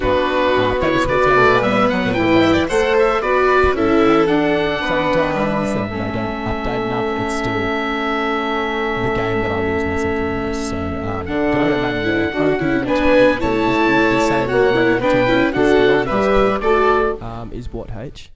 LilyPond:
<<
  \new Staff \with { instrumentName = "oboe" } { \time 4/4 \tempo 4 = 112 b'4. cis''8 d''4 e''8 fis''8 | g''4 fis''8 e''8 d''4 e''4 | fis''2 e''2~ | e''1~ |
e''1~ | e''4 fis''2. | gis''4 a''2 fis''4 | g''4 fis''4 e''4 d''4 | }
  \new Staff \with { instrumentName = "violin" } { \time 4/4 fis'2 b'2~ | b'8 e''16 d''16 c''4 b'4 a'4~ | a'4 b'2 a'4~ | a'1~ |
a'1~ | a'1 | b'4 cis''2. | b'4 a'4 b'4 a'4 | }
  \new Staff \with { instrumentName = "viola" } { \time 4/4 d'4. e'8 fis'4 b4 | e'4 a'4 fis'4 e'4 | d'2. cis'4~ | cis'1~ |
cis'1~ | cis'4 d'4. e'8 fis'8 e'8 | d'4 e'2 fis'8 e'8 | d'8 e'8 fis'4 g'4 fis'4 | }
  \new Staff \with { instrumentName = "bassoon" } { \time 4/4 b2~ b8 a8 g8 fis8 | e4 a4 b4 cis'4 | d'4 b4 g4 a4~ | a1~ |
a1~ | a4 d2 d'8 cis'8 | b4 a2 ais4 | b8 cis'8 d'4 g4 a4 | }
>>